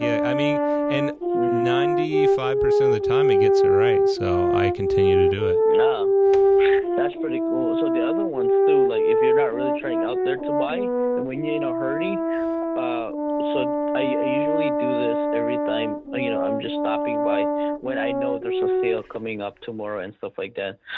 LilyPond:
\new Staff \with { instrumentName = "horn" } { \time 4/4 \tempo 4 = 101 d'2 f'4. g'8 | gis'4 g'2 f'4 | g'4 a'4 g'4. f'8 | e'2 g'4 a'4 |
d'8 e'8 fis'8 d'8 b4 e'4~ | e'2 d'2~ | d'2. cis'4 | d'2 cis'4 fis'4 | }